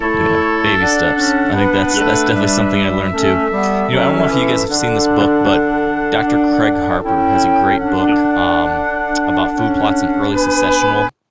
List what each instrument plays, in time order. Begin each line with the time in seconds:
0.00 bassoon A3, clarinet E4, oboe A4, flute C#5
0.79 bassoon D4, clarinet D4, flute F#5
1.17 bassoon C#4
1.53 bassoon B3, oboe B4
1.96 bassoon A3
2.32 bassoon G3, flute E5
3.11 bassoon A3, clarinet C#4, oboe A4
3.51 bassoon G3, clarinet B3
3.90 bassoon F#3, clarinet C#4
4.28 bassoon E3
4.67 bassoon D3, clarinet D4, flute F#5
6.25 bassoon D4
7.01 bassoon C#4, clarinet E4, flute G5
7.78 clarinet D4, flute F#5
7.97 bassoon D4
9.55 bassoon C#4
10.31 bassoon B3, oboe B4, flute G#5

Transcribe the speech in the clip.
Yeah, baby steps. I think that's yep. that's definitely something I learned too. You know, I don't yeah. know if you guys have seen this book, but Dr. Craig Harper has a great book mm. um, about food plots and early successional